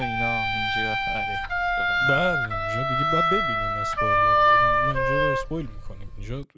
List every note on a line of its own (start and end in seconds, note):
0.00 1.48 G5
1.49 2.47 F5
2.49 3.96 E5
3.96 4.94 D5
4.94 5.43 C5